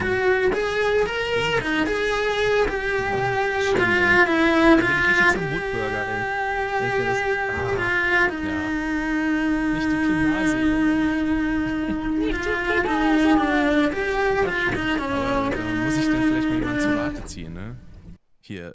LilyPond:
\new Staff \with { instrumentName = "cello" } { \time 4/4 \tempo 4 = 112 fis'4 gis'4 ais'4 dis'8 gis'8~ | gis'4 g'2 f'4 | e'4 f'4 g'2~ | g'2~ g'8 f'4 dis'8~ |
dis'1~ | dis'2. f'4 | dis'4 d'4 g'4 f'8 dis'8 | cis'4 dis'2 d'4 | }